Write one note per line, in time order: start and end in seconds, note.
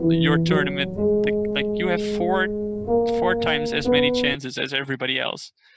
0.00 0.48 E3
0.48 0.96 F#3
0.96 2.87 G#3
2.87 3.84 A#3
3.84 4.33 B3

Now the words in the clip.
Your tournament, like, like you have four four times as many chances as everybody else,